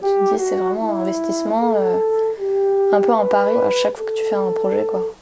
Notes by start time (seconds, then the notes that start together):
0.01 G4
0.38 F#4
0.78 E4
1.58 A4
2.37 G4
3.15 B4
3.97 A4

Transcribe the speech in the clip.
Tu te dis, c'est vraiment un investissement, euh, un peu un pari à chaque fois que tu fais un projet quoi.